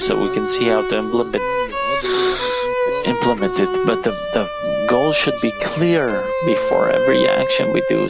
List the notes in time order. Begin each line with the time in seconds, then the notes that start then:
0.00 F#4
1.35 B4
1.71 C#5
2.03 F#4
2.37 B4
3.03 A#4
3.38 F#4
4.06 D5
6.07 C5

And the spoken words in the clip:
so we can see how to implement implement it. But the, the goal should be clear before every action we do,